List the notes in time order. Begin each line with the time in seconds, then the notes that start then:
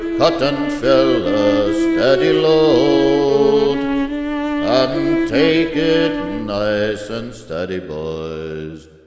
0.00 E4
0.41 D4
0.82 E4
1.24 D4
1.65 E4
2.05 F#4
2.46 E4
3.27 A3
3.68 C#4
4.08 D4
4.93 E4
5.30 C#4
5.52 E4
5.72 D4